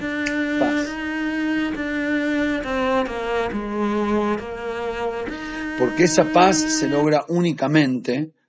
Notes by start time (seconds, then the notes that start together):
0.00 D4
0.85 D#4
1.74 D4
2.64 C4
3.06 A#3
3.52 G#3
4.38 A#3
5.28 D#4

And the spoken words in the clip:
paz. porque esa paz se logra únicamente,